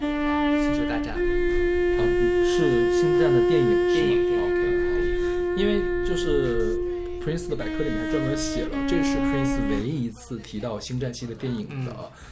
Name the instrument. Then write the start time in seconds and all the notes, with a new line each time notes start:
viola
0.01 D4
1.14 F4
7.58 D#4
8.70 C#4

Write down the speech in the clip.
星球大战。啊，是星战的电影是吗？电影，OK，嗯电影，因为就是 Prince 的百科里面还专门写了，这是 Prince 唯一一次提到星战系的电影的